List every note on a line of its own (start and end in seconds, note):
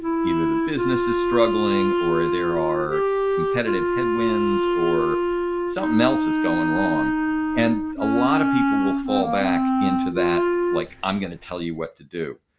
0.00 0.72 E4
0.75 2.88 F4
2.88 3.60 G4
3.63 5.77 F4
5.77 7.94 D#4
7.96 9.04 C#4
9.04 9.22 C4
9.22 9.39 A#3
9.39 10.12 C4
10.12 10.84 F4